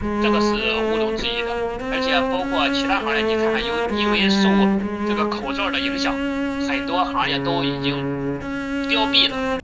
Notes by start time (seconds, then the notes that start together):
0.01 G#3
0.58 A3
1.21 A#3
1.80 C4
2.40 C#4
2.99 A3
3.59 A#3
3.89 G#3
4.18 G3
4.82 G#3
5.42 C#4
7.21 C#3
8.41 C#4
9.29 C4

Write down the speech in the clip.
这个是毋庸置疑的，而且包括其他行业，你看看有因为受这个口罩的影响，很多行业都已经。凋敝了